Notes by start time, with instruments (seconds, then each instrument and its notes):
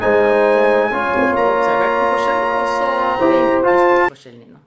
0.00 tuba G#3, trombone D#4, horn C5, trumpet G#5
0.91 tuba C#4, trombone F4, horn C#5
1.15 tuba C4
1.35 tuba A#3, trumpet A#5
3.16 tuba E4, trombone G4, horn C5
3.63 trombone F4, tuba F4, trumpet A5